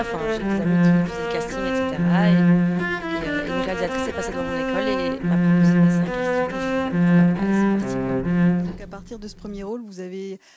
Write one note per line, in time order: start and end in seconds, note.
0.00 0.18 A#3
0.18 0.40 A3
0.41 0.62 G3
0.63 1.06 F3
1.06 1.50 A#3
1.51 1.95 C4
1.96 2.79 F3
2.79 3.01 F4
3.01 3.23 E4
3.24 3.46 D4
3.47 3.69 C4
3.69 3.88 A#3
3.88 4.09 C4
4.10 4.32 A#3
4.32 5.19 C4
5.22 6.06 F3
6.06 6.50 B3
6.50 6.91 C4
6.91 7.35 F3
7.38 7.81 G3
7.81 8.23 C3
8.23 8.67 F3